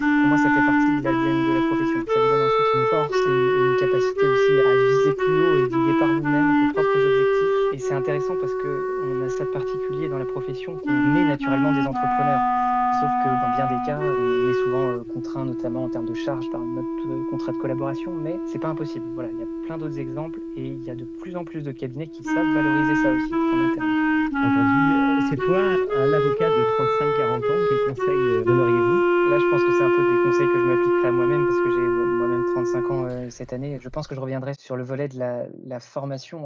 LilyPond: \new Staff \with { instrumentName = "clarinet" } { \time 4/4 \tempo 4 = 58 d'4 e'4 a'4 fis'4 | g'4 fis'8 e'8 d'8 g'4 fis'8~ | fis'2~ fis'8 d'8 cis'8 b8~ | b4. fis'4 e'4.~ |
e'1~ | e'4. dis'4 e'8 dis'8 cis'8~ | cis'8 fis'8 gis'8 a'4 gis'8 fis'8 f'8~ | f'1 | }